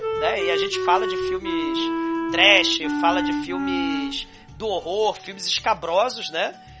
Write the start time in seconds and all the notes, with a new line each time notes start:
0.00 A4
0.36 G4
0.70 F#4
1.41 E4
2.79 D4
3.45 C#4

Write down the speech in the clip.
né? E a gente fala de filmes trash, fala de filmes do horror, filmes escabrosos, né?